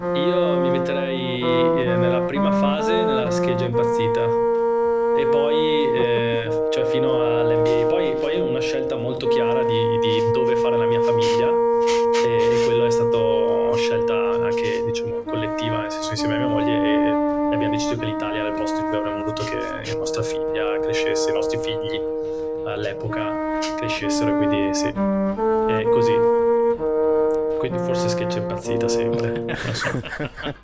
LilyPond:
\new Staff \with { instrumentName = "bassoon" } { \time 4/4 \tempo 4 = 65 f4. e8 f8 g8 a8 f8 | ais2. dis4~ | dis2 ais2~ | ais1~ |
ais8 dis'4 d'2 dis'8~ | dis'4. dis2~ dis8~ | dis4 dis'4 d'4 g8 a8 | ais4 dis4 f4 ais,4 | }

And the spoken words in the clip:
Io mi metterei eh, nella prima fase, nella scheggia impazzita vita. E poi eh, cioè fino all'NBA poi, poi una scelta molto chiara di, di, dove fare la mia famiglia. E, e quello è stato scelta anche diciamo collettiva nel senso insieme a mia moglie e, e abbiamo deciso che l'Italia era il posto in cui avremmo voluto che nostra figlia crescesse i nostri figli all'epoca crescessero e quindi sì. E così quindi forse Sketch è impazzita sempre. So.